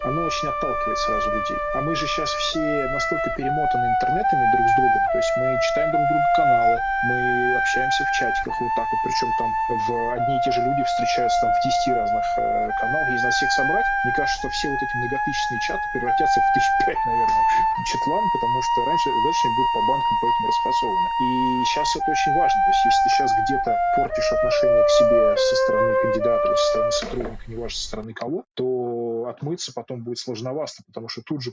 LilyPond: \new Staff \with { instrumentName = "flute" } { \time 4/4 \tempo 4 = 71 d''2. e''4 | fis''4 g''4 e''4 f''4 | g''2 a''2 | f''2. g''4~ |
g''4 gis''2 g''4 | a''4 ais''2.~ | ais''2 g''2 | f''8 dis''8 d''4 c''4 d''4 | }